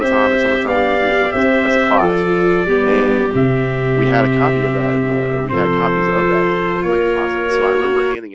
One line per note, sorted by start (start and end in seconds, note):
0.00 0.66 C4
0.00 2.00 G4
0.00 0.67 C5
0.00 0.67 E5
0.66 1.32 B3
0.66 1.33 D5
0.66 1.32 F5
1.32 2.00 C4
1.32 2.00 C5
1.32 1.98 E5
1.98 2.65 F3
1.98 2.66 F4
1.98 2.66 A4
1.98 3.31 D5
2.65 3.32 G3
2.65 3.31 B3
2.65 5.49 G4
3.31 5.51 C3
3.31 6.15 C4
3.31 5.49 E5
5.49 6.83 F3
5.49 6.84 A4
5.49 6.82 C5
6.15 7.48 F4
6.82 8.15 A#3
6.82 8.15 A#4
6.82 8.15 C#5
7.48 8.15 F#4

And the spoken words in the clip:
the time, but some of the time we would read a book as a, as a class. And we had a copy of that in the or we had copies of that in the lit closet. And so i remember handing